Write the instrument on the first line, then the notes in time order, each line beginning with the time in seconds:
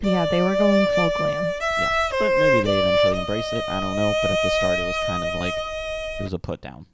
violin
0.03 D5
1.60 E5
2.11 C5
2.65 D5
3.13 D#5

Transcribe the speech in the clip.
Yeah, they were going full glam. Yeah, but maybe they eventually embraced it. I don't know, but at the start it was kind of like it was a put down.